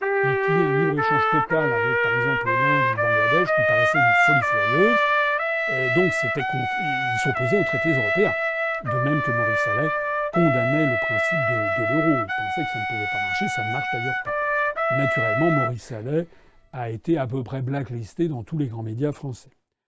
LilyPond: \new Staff \with { instrumentName = "trumpet" } { \time 4/4 \tempo 4 = 122 g'2 a'4 ais'4~ | ais'4 c''4 d''4 dis''4 | f''4 d''2 e''4~ | e''4 fis''2 e''4~ |
e''2 d''2~ | d''4 e''2.~ | e''4 fis''2.~ | fis''4 d''4 e''2 | }